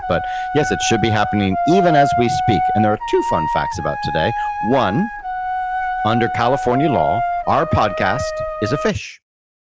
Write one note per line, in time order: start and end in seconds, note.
0.00 1.48 F#5
1.49 2.21 F5
2.21 2.95 F#5
2.99 3.73 A#5
3.73 5.21 G#5
5.21 6.69 F#5
6.69 7.43 F5
7.43 8.90 D#5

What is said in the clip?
But yes, it should be happening even as we speak. And there are two fun facts about today. One, under California law, our podcast is a fish.